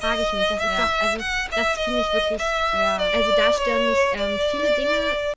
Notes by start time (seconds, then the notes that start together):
0.00 D#5
0.59 E5
1.18 F#5
1.51 E5
1.76 D#5
2.38 E5
2.98 D5
3.57 C#5
4.17 D5